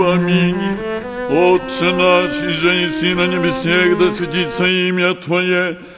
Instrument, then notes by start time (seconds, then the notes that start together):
cello
0.00 F3
0.52 G3
0.76 A3
1.02 B3
1.57 C4
2.06 D4
2.60 D#4
3.14 C4
3.65 G#3
4.18 A#3